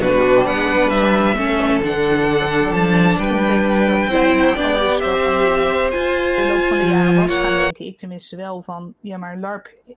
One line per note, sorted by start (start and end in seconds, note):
0.00 0.46 B2
0.00 1.37 D4
0.00 0.44 F#4
0.00 0.46 B4
0.44 0.90 B3
0.44 1.35 B4
0.44 0.89 F#5
0.89 1.36 G3
0.89 1.80 E5
1.36 1.81 A3
1.36 1.82 C#4
1.36 3.18 A4
1.82 2.70 D3
1.82 4.10 D4
1.82 2.73 F#5
2.70 3.16 F3
2.70 3.18 A5
3.18 4.07 G3
3.18 4.10 B4
3.18 4.99 G5
4.07 4.52 C4
4.07 4.56 E4
4.07 4.54 C5
4.54 5.02 B3
4.54 4.77 D4
4.54 5.00 D5
4.77 5.91 G4
4.99 5.93 C4
4.99 7.27 C5
4.99 5.90 E5
5.91 7.71 F4
5.91 6.82 F4
5.91 7.27 G#5
6.82 7.27 F3
7.27 7.71 A#3
7.27 7.71 C#5
7.27 7.71 F#5